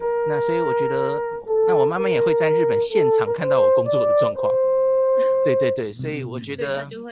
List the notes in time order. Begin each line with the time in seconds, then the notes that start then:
0.00 A#4
1.46 A4
1.96 A#4
2.90 A4
3.25 A#4
3.40 C5
3.85 D5
4.35 C5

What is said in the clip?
那所以我觉得，那我妈妈也会在日本现场看到我工作的状况，对对对，所以我觉得，